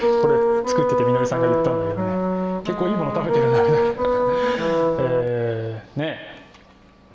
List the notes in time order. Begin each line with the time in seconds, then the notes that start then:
0.00 A#3
0.63 B3
1.29 E3
1.95 F#3
2.64 G#3
3.27 A#3
3.96 B3
4.57 E3